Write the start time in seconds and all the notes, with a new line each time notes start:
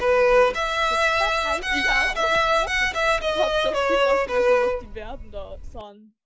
0.00 B4
0.54 E5
1.62 F#5
2.15 E5
2.66 F#5
2.94 E5
3.21 D#5
3.73 C#5
4.28 B4